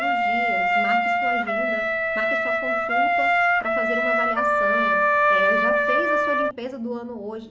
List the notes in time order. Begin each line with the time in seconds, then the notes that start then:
0.00 F5
1.46 E5
2.89 F5
3.63 E5
4.35 D5